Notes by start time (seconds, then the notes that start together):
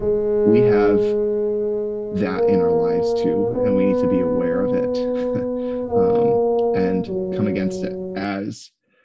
0.00 G#3
2.35 A#3
3.53 B3
5.89 A#3
7.06 F#3